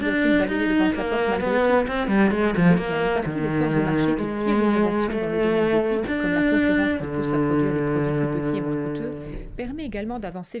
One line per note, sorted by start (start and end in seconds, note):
0.00 0.47 D4
0.47 0.94 D#4
0.94 1.40 A#3
1.40 1.86 B3
1.87 2.07 C4
2.07 2.30 G3
2.30 2.54 G#3
2.56 2.77 F3
2.77 3.23 A#3
3.25 4.17 D#3
4.17 5.10 G#3
5.10 6.03 A3
6.07 7.00 D4
7.00 9.32 D3